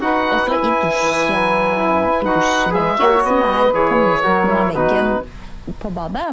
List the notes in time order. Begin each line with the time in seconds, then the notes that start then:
0.00 D#4 F#4 B4 F#5
0.47 E4 G#5
1.01 E3
1.76 E4
2.23 D#4 F#4 F#5
2.70 G#3 G#4 E5
2.96 A#3 F#4 C#5
3.23 B3 D#5
3.49 B4
3.73 E3 G#4 C#5
4.21 F#3 F#4 A#4
4.49 E4
4.72 B2 D#4 F#4 B4